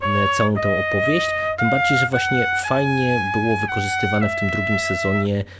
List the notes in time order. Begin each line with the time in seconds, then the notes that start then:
0.00 C#5
0.55 D#5
1.57 F5
2.12 F#5
2.63 G#5
3.68 F#5
4.21 E5